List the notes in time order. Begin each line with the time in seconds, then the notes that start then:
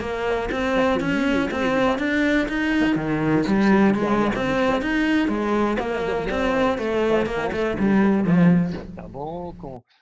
0.00 A#3
0.51 C4
1.00 C#4
1.50 C4
1.98 D4
2.48 D#4
2.95 D#3
3.46 G3
3.94 G#3
4.35 C4
4.82 D#4
5.28 G#3
5.79 A#3
6.30 C4
6.78 A3
7.26 A#3
7.52 A3
7.79 G3
8.24 F3